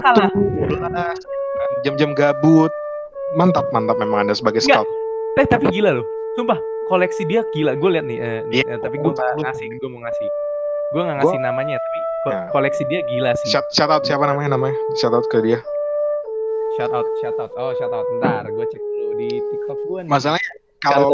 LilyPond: \new Staff \with { instrumentName = "horn" } { \time 4/4 \tempo 4 = 96 fis'2 cis''4 d''4~ | d''4 cis''4 b'4 a'4~ | a'1~ | a'1 |
d''2 e''2 | d''2 cis''4 a'4~ | a'4 d''4 a'2 | b'4. a'8 gis'2 | }